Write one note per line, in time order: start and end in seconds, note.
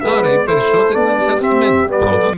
0.00 0.46 G#3
0.00 0.46 B3
0.00 0.49 B4
0.00 0.23 E5
0.24 0.47 D5
0.46 0.93 A3
0.46 0.93 E4
0.46 1.17 A4
0.46 0.93 C5
0.93 1.39 B3
0.93 1.40 D4
0.93 1.40 D5
1.17 2.10 G4
1.39 1.85 C4
1.39 1.87 C4
1.39 1.89 E5
1.85 2.07 G3
1.85 2.33 B3
1.85 2.33 D5
2.07 2.31 F#3
2.07 2.33 A4